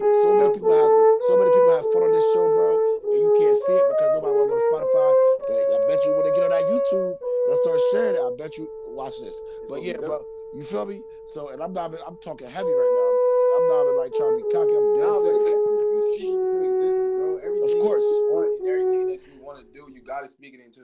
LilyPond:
\new Staff \with { instrumentName = "horn" } { \time 4/4 \tempo 4 = 100 gis'4 a'4 b'4 a'4~ | a'4 gis'4 cis''8 dis''8 gis'8 ais'8 | c''4 cis''2. | b'2 a'2~ |
a'1~ | a'4 b'2~ b'8 a'8 | gis'2. fis'4~ | fis'4 gis'2 fis'4 | }